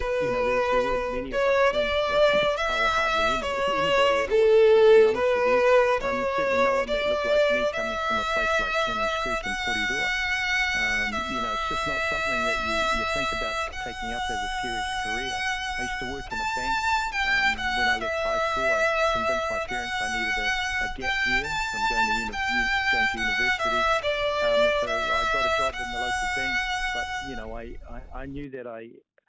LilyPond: \new Staff \with { instrumentName = "violin" } { \time 4/4 \tempo 4 = 70 b'4. cis''8 d''4 e''4 | cis''4 a'4 b'4 cis''4 | d''4 e''2 fis''4~ | fis''4 e''2. |
fis''2. a''4 | g''8 fis''8 e''2 fis''4~ | fis''8 g''8 a''4 g''4 fis''8 e''8 | d''4 e''4 fis''2 | }